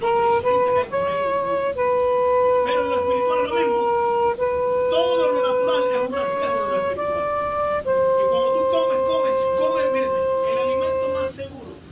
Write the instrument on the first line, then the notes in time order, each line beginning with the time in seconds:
saxophone
0.01 A#4
0.42 B4
0.89 C#5
1.75 B4
3.48 A#4
4.37 B4
6.09 C#5
6.95 D5
7.84 C5